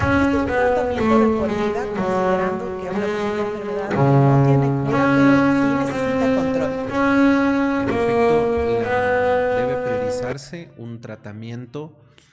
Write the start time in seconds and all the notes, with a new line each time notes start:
0.00 C#4
0.48 B3
0.98 A3
1.48 G#3
1.96 F#3
2.94 G#3
3.94 C#3
4.91 C#4
5.91 C4
6.89 C#4
7.90 A#3
8.83 B3